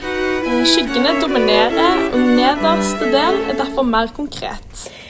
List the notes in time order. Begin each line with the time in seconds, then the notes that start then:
0.00 D#4 F#4 B4 F#5
0.41 E4 G#5
0.85 A#3 C#4 C#5 F#5
1.06 E5
1.25 B3 F#4 B4 D5
1.68 C#4 E4 A4 E5
1.92 G4
2.12 D4 F#4 F#5
2.54 G3 B4 E5
2.97 A3 C#4 A4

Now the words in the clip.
Eh, skyggene dominerer, og nederste del er derfor mer konkret.